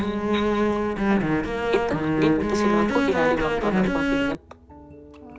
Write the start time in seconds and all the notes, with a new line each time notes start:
0.00 G#3
0.97 G3
1.21 D#3
1.44 A#3
1.92 D#3
2.41 G#3
2.89 C#4
3.12 B3
3.39 A#3
3.62 G#3
3.72 F#3
3.87 C#4